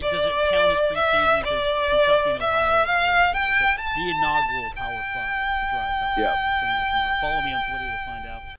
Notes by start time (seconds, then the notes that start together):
0.02 D5
0.95 E5
1.44 D5
2.40 E5
2.85 F5
3.33 G5
3.77 A5
4.76 G5